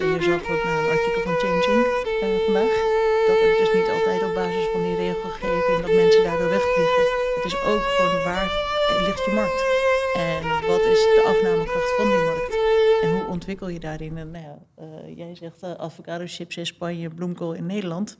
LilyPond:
\new Staff \with { instrumentName = "violin" } { \time 4/4 \tempo 4 = 144 fis'8 f'8 ais'2 b'4~ | b'4 a'2.~ | a'1~ | a'4 b'4 a'4 b'4~ |
b'2 cis''2 | d''2 c''2~ | c''4 ais'8 a'2~ a'8 | b'2 a'2 | }